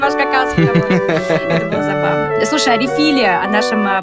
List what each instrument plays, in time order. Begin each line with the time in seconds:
0.00 tuba D4, trombone F#4, horn A4, trumpet D5
0.57 tuba G3, trombone G4, horn B4
1.13 tuba F#3, horn C#5, trumpet E5
1.43 tuba E3
1.71 tuba D3, trombone A4, horn D5, trumpet F#5
2.27 tuba A3, horn C#5, trumpet E5
2.84 tuba A#3, trombone F#4, trumpet F#5
3.42 tuba B3, horn B4, trumpet D5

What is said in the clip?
ваш какао с мухоморами. Это было забавно. Слушай, о рефиле, о нашем э,